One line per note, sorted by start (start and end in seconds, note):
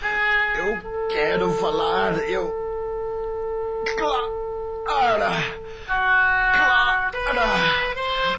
0.02 0.83 G#4
0.83 5.87 A4
5.87 7.13 F#4
7.13 7.95 B4
7.95 8.37 C5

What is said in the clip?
Eu quero falar. Eu. Clara! Clara!